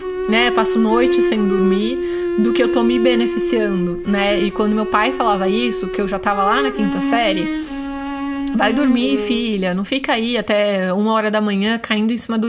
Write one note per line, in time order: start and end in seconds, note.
0.00 0.89 F#4
0.89 1.34 F4
1.35 1.80 F#4
1.80 4.04 F4
4.04 4.27 F#4
4.29 4.49 F4
4.49 6.30 F#4
6.31 6.75 G#4
6.75 7.19 C#4
7.19 7.64 D#4
7.67 8.57 C#4
8.58 8.99 C4
8.99 9.44 G#3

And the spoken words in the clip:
né? Passo noite sem dormir, do que eu tô me beneficiando, né? E quando meu pai falava isso, que eu já tava lá na quinta série, vai dormir, filha, não fica aí até uma hora da manhã caindo em cima do